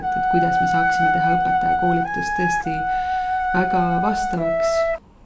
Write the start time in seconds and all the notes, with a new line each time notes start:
0.00 F#5
2.04 G#5
2.63 F#5
4.38 E5